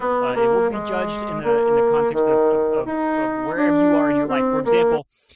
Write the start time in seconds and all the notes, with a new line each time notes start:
0.00 B3
0.34 A#3
0.71 G#3
1.43 A#3
2.12 D#3
2.85 D#4
3.56 D4
4.28 C4
4.64 A#3